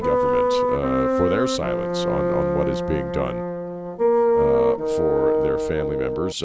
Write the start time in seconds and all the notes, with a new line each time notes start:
0.00 B3
0.80 C4
1.61 F3
3.98 A#3
4.77 D#3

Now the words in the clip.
government uh, for their silence on on what is being done uh, for their family members.